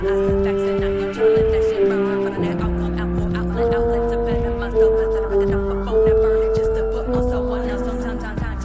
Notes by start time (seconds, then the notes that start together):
0.00 G3
1.17 A3
1.75 G3
2.37 F3
3.54 A#3
4.72 A3
5.29 G3
5.89 A3
7.06 B3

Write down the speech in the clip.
eyes to facts and now I'm turning let that shit burn. Finding that outcome, output, outlet, outlet to better myself. Instead of picking up phone, that burden just to put on someone else. Sometimes, sometimes